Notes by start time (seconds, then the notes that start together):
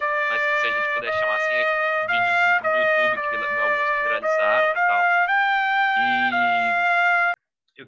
0.00 D5
1.05 D#5
2.08 F5
2.63 D#5
3.16 D5
4.22 D#5
4.75 F5
5.27 G5
6.32 F5